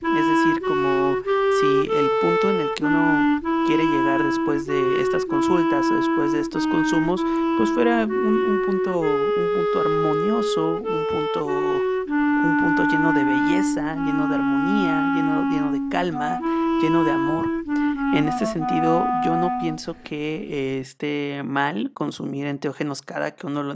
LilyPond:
\new Staff \with { instrumentName = "clarinet" } { \time 4/4 \tempo 4 = 97 e'4 fis'4 g'4 a'4~ | a'8 d'4 e'2 fis'8~ | fis'8 e'2 dis'4 e'8~ | e'4 fis'4. gis'4.~ |
gis'4. a'4 fis'4 d'8~ | d'2~ d'8 cis'4.~ | cis'2 b8 e'4.~ | e'8 d'8 cis'8 b16 a16 b2 | }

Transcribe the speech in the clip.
Es decir, como si el punto en el que uno quiere llegar después de estas consultas o después de estos consumos, pues fuera un, un punto, un punto armonioso, un punto, un punto lleno de belleza, lleno de armonía, lleno, lleno de calma, lleno de amor. En este sentido, yo no pienso que esté mal consumir enteógenos cada que uno lo